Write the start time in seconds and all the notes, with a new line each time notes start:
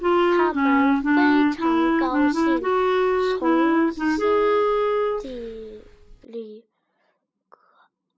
0.00 F4
0.52 C#4
1.02 D4
1.58 E4
2.10 D4
2.33 E4
2.61 F#4
3.39 E4
3.96 D#4
4.17 G#4